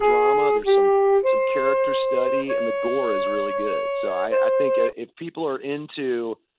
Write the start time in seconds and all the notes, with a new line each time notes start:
0.00 G#4
0.62 G4
1.22 C5
2.46 C#5
4.29 C5